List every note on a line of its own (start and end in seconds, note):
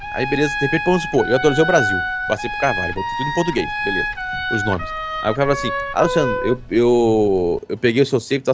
0.00 1.18 G#5
1.18 2.37 F#5
2.37 2.96 G#5
2.96 3.56 A#5
3.57 4.16 G#5
4.16 4.76 F#5
4.78 5.38 D#5
5.41 5.96 C#5
5.96 6.56 B4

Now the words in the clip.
Aí, beleza, de repente, vamos supor, eu atualizei o Brasil. Passei pro Carvalho, botei tudo em português, beleza. Os nomes. Aí o cara falou assim: Ah, Luciano, eu, eu, eu peguei o seu save, então